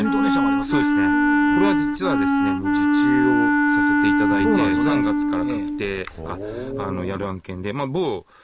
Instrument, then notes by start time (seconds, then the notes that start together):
clarinet
0.00 C#4
0.67 D4
1.99 C#4
2.61 D4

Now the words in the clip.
インドネシアもあります。そうですね。これは実はですね、もう受注をさせていただいて、ね、3月から確定、ええ、ああ の、やる案件で、まあ、某、